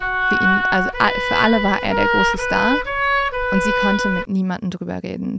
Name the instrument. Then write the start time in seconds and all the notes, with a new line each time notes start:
oboe
0.00 F#4
0.93 B4
1.89 A#4
2.37 B4
2.85 C#5
3.32 B4